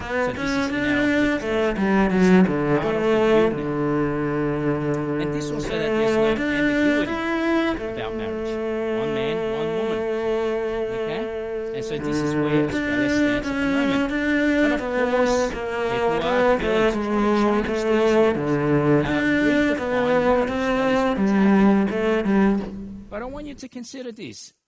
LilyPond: \new Staff \with { instrumentName = "cello" } { \time 4/4 \tempo 4 = 85 b8 cis'8 d'4 a8 g8 fis8 d8 | a4 d2. | a4 d'4 e'4 a4~ | a1~ |
a4 d4 d'4 cis'4 | d'4 b4 ais4 b8 a8 | gis4 a4 d4 d'4 | b4 c'4 g4 a8 g8 | }